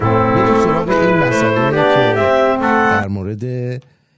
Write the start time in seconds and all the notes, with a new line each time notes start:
0.00 A2 C4 E4 A4
0.45 A3
0.85 G#3 E4 B4
1.30 A3 C5
1.55 A4
1.71 B3 D4 G4 D5
2.14 C4 E5
2.60 A3 A4 F#5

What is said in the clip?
بریم سراغ این مسئله که در مورد